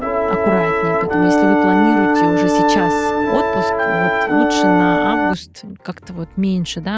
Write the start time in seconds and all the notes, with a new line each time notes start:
0.00 C#4 E4 A4 E5
1.08 D4 F#5
2.15 A5
3.23 C#4 E4
3.77 G5
4.27 D4 F#5